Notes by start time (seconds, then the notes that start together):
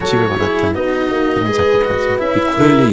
0.00 F#3 F#4 A4 C#5
0.36 E4 G#4
0.72 B3 D#4 F#4 D#5
1.11 A#3
1.46 G#3 G#4 B4
1.84 F#4
2.18 C#4 E4 E5
2.53 C#3 A#4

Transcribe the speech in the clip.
취급을 받았던 그런 작곡가죠. 이 코렐리